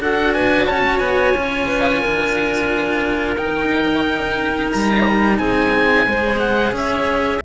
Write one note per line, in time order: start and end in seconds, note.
0.00 0.67 D4
0.00 1.34 F#4
0.00 0.35 A4
0.00 0.33 F#5
0.33 0.67 B4
0.33 0.66 G#5
0.66 0.99 C#4
0.66 1.67 C#5
0.66 0.98 A5
0.98 1.33 B3
0.98 3.34 G#5
1.34 2.04 C#4
1.34 3.36 F4
1.67 2.00 B4
2.00 3.36 D4
2.00 5.37 A#4
3.36 4.71 D#4
3.36 6.07 D#4
3.36 4.71 G5
4.72 5.39 G3
4.72 5.38 A#5
5.38 6.06 C4
5.38 6.06 G#4
5.38 6.39 G#5
6.06 6.71 G#3
6.06 7.41 G#4
6.06 6.73 C5
6.39 6.72 F#5
6.71 7.39 C#4
6.71 7.41 C#5
6.71 7.41 E5